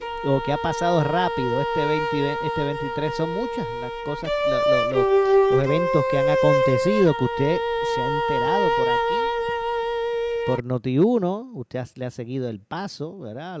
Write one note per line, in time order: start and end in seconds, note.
0.00 4.24 A#4
4.25 4.93 D5
4.93 5.63 G4
5.65 7.05 C5
7.05 10.58 A#4